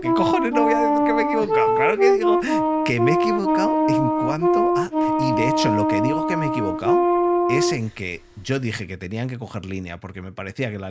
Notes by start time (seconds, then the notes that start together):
0.00 E4
0.48 D4
1.46 A4
1.94 G4
2.18 F4
2.43 D#4
2.93 F4
3.40 D#4
4.37 F4
4.88 D#4
6.81 F4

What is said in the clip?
¿Qué cojones no voy a decir que me he equivocado? Claro que digo que me he equivocado en cuanto a. Y de hecho, en lo que digo que me he equivocado es en que yo dije que tenían que coger línea porque me parecía que la